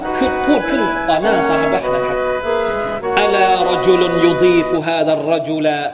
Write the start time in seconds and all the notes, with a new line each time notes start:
0.00 D#4 F#4 B4 F#5
0.59 E4 G#5
1.21 A#3 C#4 C#5 F#5
1.50 E5
1.79 B3 F#4 B4 D#5
2.41 A#3 G#4 E5
2.72 G#3
2.99 A#3 F#4 C#5 F#5
3.58 B3 B4 D#5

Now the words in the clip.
คือพูดขึ้นต่อหน้าสหบะนะครับอัลารจุลยุดีฟุฮาดารจุล